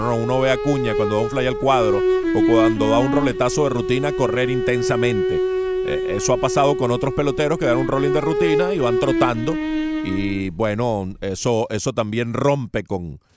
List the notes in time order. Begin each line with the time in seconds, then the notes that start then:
0.00 G#4
1.69 F#4
2.23 E4
2.76 C#4
3.32 F#4
7.62 E4
7.93 F#4
8.20 G#4
8.78 F#4
9.05 E4
9.33 D#4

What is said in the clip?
No, uno ve a Acuña cuando da un fly al cuadro o cuando da un roletazo de rutina, correr intensamente. Eh, eso ha pasado con otros peloteros que dan un rolling de rutina y van trotando. Y bueno, eso, eso también rompe con,